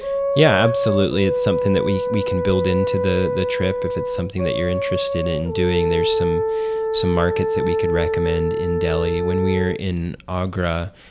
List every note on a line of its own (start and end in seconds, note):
0.00 1.09 C#5
1.09 4.36 B4
4.36 5.45 C#5
5.45 9.81 A4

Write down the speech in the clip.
Yeah, absolutely. It's something that we, we can build into the, the trip if it's something that you're interested in doing. There's some some markets that we could recommend in Delhi. When we are in Agra,